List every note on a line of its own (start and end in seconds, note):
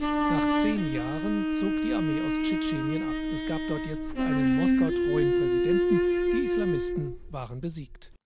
0.00 0.75 D4
0.77 4.15 D#4
4.15 4.88 C4
4.88 7.13 F4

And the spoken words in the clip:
Nach zehn Jahren zog die Armee aus Tschetschenien ab. Es gab dort jetzt einen Moskau-treuen Präsidenten. Die Islamisten waren besiegt.